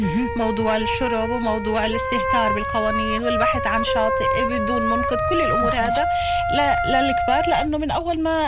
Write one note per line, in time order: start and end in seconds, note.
0.01 1.92 A#4
1.92 2.56 C5
2.56 3.19 C#5
3.22 3.53 D#5
3.53 3.85 C#5
3.85 4.49 C5
4.49 5.09 C#5
5.09 5.73 D#5
5.75 7.67 F5